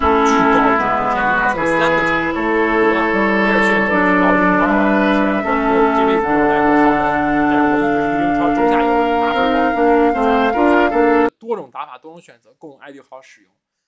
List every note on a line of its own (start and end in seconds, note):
0.00 0.78 A3
0.00 0.77 C#4
0.00 1.15 E4
0.00 0.77 A4
0.77 1.55 G#3
0.77 1.55 B3
0.77 2.33 B4
1.15 1.54 F#4
1.55 2.33 E3
1.55 3.90 E4
1.55 2.34 G#4
2.34 3.12 A3
2.34 4.68 A4
2.34 3.89 C#5
3.12 3.90 G3
3.89 4.65 F#3
3.89 5.43 D4
3.89 4.65 D5
4.65 5.43 G3
4.65 5.44 B4
4.65 6.21 E5
5.43 6.23 A3
5.43 6.21 C#4
5.43 8.55 A4
6.22 8.56 D3
6.22 9.36 D4
6.22 7.78 F#5
7.80 11.29 F5
8.55 9.33 A#3
8.55 10.11 A#4
9.33 9.72 C4
9.33 9.74 D#4
9.74 10.13 A#3
9.74 10.12 D4
10.12 10.53 A3
10.12 10.51 C4
10.12 10.52 C5
10.53 10.92 D4
10.53 10.90 F4
10.53 10.89 A#4
10.89 11.29 A#3
10.89 11.29 D4
10.89 11.28 A4